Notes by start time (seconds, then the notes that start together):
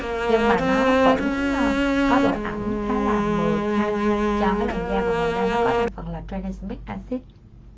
0.00 A#3
0.58 C4
1.18 C#4
2.33 G#3
4.71 A#3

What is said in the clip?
nhưng mà nó vẫn ờ, có độ ẩm khá là mượt ha cho cái làn da và ngoài ra nó có thành phần là tranexamic acid